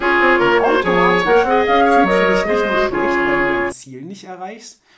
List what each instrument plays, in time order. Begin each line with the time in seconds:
0.00 bassoon C#4, clarinet F4, oboe G#4, flute C#5
0.20 bassoon C4
0.39 bassoon A#3, oboe A#4
0.63 clarinet F#4, oboe C5
0.81 bassoon F3, clarinet G#4, oboe C#5, flute G#5
1.23 bassoon A#3, clarinet A#4, flute F#5
1.43 bassoon C4, clarinet G#4, oboe D#5
1.66 bassoon C#4, flute F5
1.84 oboe C#5
2.03 bassoon F#3, clarinet A#4, flute D#5
2.44 bassoon G#3, clarinet G#4, oboe C5
2.71 clarinet F#4
2.89 bassoon C#3, clarinet F4, oboe G#4, flute C#5